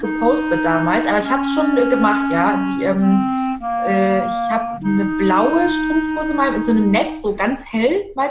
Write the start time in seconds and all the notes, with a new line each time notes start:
0.00 D#4
1.20 C#4
2.98 C4
3.58 A#3
4.81 D#4